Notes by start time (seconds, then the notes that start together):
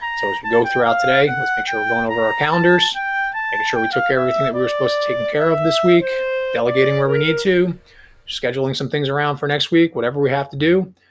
0.00 A#5
0.42 A5
0.63 G5
0.83 F5
1.26 F#5
1.66 G5
2.07 A#5
2.50 A5
2.93 G5
3.33 A5
3.74 G5
3.91 F5
4.14 E5
4.52 D5
5.37 E5
5.99 C5
6.64 D5
7.05 A#4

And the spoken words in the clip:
So as we go throughout today, let's make sure we're going over our calendars, making sure we took everything that we were supposed to take care of this week, delegating where we need to, scheduling some things around for next week, whatever we have to do.